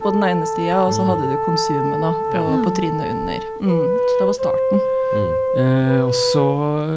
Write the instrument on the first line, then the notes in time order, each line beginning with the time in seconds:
horn
0.00 A4
3.65 B4
4.38 C5
5.86 B4